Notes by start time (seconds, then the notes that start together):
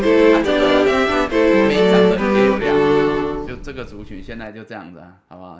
0.00 A3 E4 A4 C5
0.42 B3 D4 G4 D5
0.86 C4 E5
1.07 B3 D4
1.29 A3 E4 A4 C5
1.52 G3
1.71 F#3 A3 D5
2.17 G3 B3 G4 B4
2.36 C4
2.59 D3 D4 F#4 A4